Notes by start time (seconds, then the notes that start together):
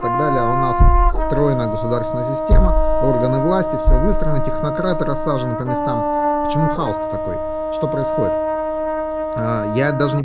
0.00 F4
1.16 D#4
5.65 D4
6.82 D#4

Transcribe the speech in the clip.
так далее, а у нас стройная государственная система, органы власти, все выстроено, технократы рассажены по местам. Почему хаос-то такой? Что происходит? А, я даже не